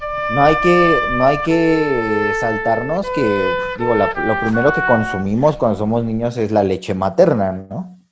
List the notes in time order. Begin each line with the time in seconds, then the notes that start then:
0.00 D5
1.48 A4
3.03 B4
3.78 A4
4.14 G4
4.52 F#4